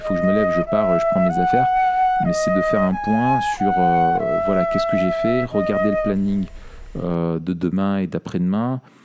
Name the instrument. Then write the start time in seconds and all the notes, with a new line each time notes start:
flute
0.00 D#5
0.65 E5
1.29 F#5
2.24 D#5
2.91 G#5
3.57 F#5
4.18 E5
5.50 D#5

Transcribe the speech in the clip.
faut que je me lève, je pars, je prends mes affaires. Mais c'est de faire un point sur, euh, voilà, qu'est-ce que j'ai fait, regarder le planning euh, de demain et d'après-demain,